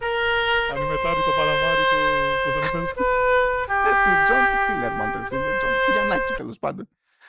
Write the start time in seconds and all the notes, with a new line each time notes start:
0.01 A#4
0.75 C5
2.96 B4
3.68 G4
5.31 C5